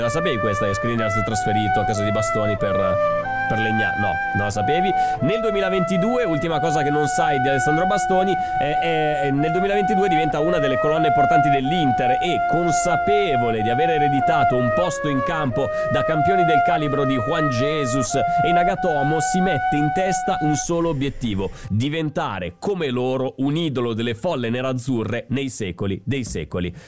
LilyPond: \new Staff \with { instrumentName = "flute" } { \time 4/4 \tempo 4 = 93 d''4. e''8 fis''4 e''4 | d''4 g''2 fis''4 | e''2 fis''2~ | fis''2~ fis''8 f''8 fis''4 |
dis''4 f''4 fis''4 f''4~ | f''4 fis''4 f''8 dis''8 cis''4 | dis''4 f''4 dis''2 | f''4 fis''2. | }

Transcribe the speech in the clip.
La sapevi questa che Skriniar si è trasferito a casa di Bastoni per per Legna, no, non la sapevi. Nel 2022, ultima cosa che non sai di Alessandro Bastoni, eh, eh, nel 2022 diventa una delle colonne portanti dell'Inter e consapevole di aver ereditato un posto in campo da campioni del calibro di Juan Jesus e Nagatomo, si mette in testa un solo obiettivo, diventare come loro un idolo delle folle nerazzurre nei secoli dei secoli.